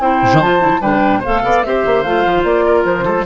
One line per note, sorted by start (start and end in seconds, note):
0.00 0.40 C4
0.00 0.41 E4
0.00 0.81 C5
0.00 0.41 G5
0.40 0.80 F3
0.40 0.60 F4
0.40 0.81 A5
0.60 0.80 E4
0.80 1.21 G3
0.80 1.22 D4
0.80 1.19 B4
0.80 1.22 G5
1.19 1.64 A4
1.19 1.39 C5
1.19 1.62 F5
1.26 1.43 A3
1.43 1.64 B3
1.43 1.65 D5
1.62 1.85 C4
1.62 2.05 G4
1.62 2.65 C5
1.62 2.02 E5
1.85 2.04 A#3
2.02 2.24 A3
2.02 3.25 F4
2.02 2.43 F5
2.25 2.43 F3
2.43 2.84 A#3
2.43 2.84 D5
2.65 3.04 A#4
2.84 3.25 F3
2.84 3.25 C5
3.04 3.25 A4